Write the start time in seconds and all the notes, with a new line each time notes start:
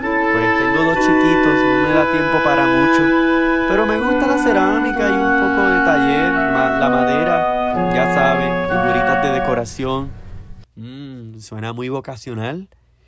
0.00 C#4 E4 A4 A5
0.92 D#4 F#4 B4
1.88 E4 G#5
3.99 B3 D4 F#5
4.93 A#3 C#4 F#4
6.34 E5
6.79 B3 D#5
7.74 F3 G#4 C#5
8.68 F#3 A#3 F#4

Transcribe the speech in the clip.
Pues tengo dos chiquitos, no me da tiempo para mucho. Pero me gusta la cerámica y un poco de taller, la madera, ya sabe, figuritas de decoración. Mmm, suena muy vocacional.